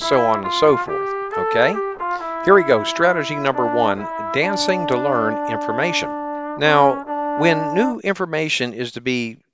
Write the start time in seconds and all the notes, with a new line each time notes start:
0.00 E4
0.43 F4
0.88 G4
1.31 A4
1.73 G4
1.99 F4
2.20 E4
3.52 D4
3.97 E4
4.41 D4
6.62 C#4
7.06 D4